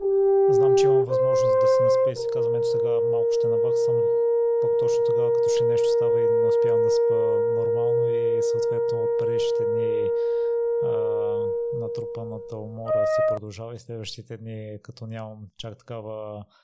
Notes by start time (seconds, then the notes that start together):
0.00 G4
1.08 C5
2.15 A#4
12.85 D#5